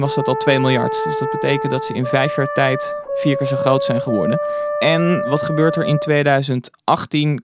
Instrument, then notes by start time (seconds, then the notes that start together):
horn
0.02 A4
2.02 D5
3.06 C#5
4.06 D5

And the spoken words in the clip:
was dat al 2 miljard. Dus dat betekent dat ze in vijf jaar tijd vier keer zo groot zijn geworden. En wat gebeurt er in 2018?